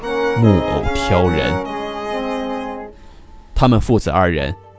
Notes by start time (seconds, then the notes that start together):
0.00 A#3 C#4 A#4 F#5
0.41 C4 D#4 G#4 D#5
0.82 C#4 F5
1.23 F#3 A#4 F#5
1.64 G#3 G#4 D#5
2.08 C4